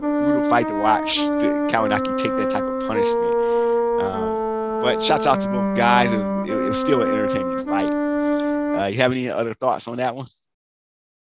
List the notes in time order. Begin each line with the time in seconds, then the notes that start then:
0.00 D4
0.59 D#4
1.14 D4
1.77 C4
2.93 A#3
4.12 A3
5.31 G3
6.47 C4
7.65 D4